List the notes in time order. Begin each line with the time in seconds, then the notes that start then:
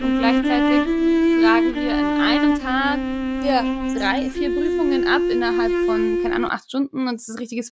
0.00 C4
0.43 D4
0.85 E4
1.74 D4
2.59 C4
4.34 F4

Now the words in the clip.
Und gleichzeitig fragen wir in einem Tag ja drei, vier Prüfungen ab innerhalb von, keine Ahnung, acht Stunden und es ist richtiges